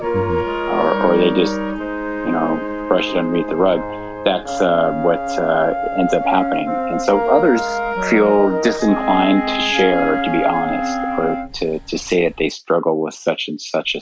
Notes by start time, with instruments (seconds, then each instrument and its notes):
0.00 bassoon A#3, clarinet F4, oboe A#4, flute C#5
0.44 bassoon G#3
0.90 bassoon G3, clarinet D#4
1.74 bassoon G#3, oboe G#4, flute C5
3.55 bassoon G#2
4.42 bassoon C#3, clarinet C#4, flute F5
6.18 bassoon C#4
6.65 bassoon C4
7.06 bassoon A#3, oboe A#4
7.53 bassoon G#3
7.95 bassoon F#3, flute D#5
8.36 bassoon D#3
8.80 bassoon G#3, clarinet C4, oboe G#4
9.70 bassoon C#3, clarinet C#4, flute F5
10.60 clarinet C4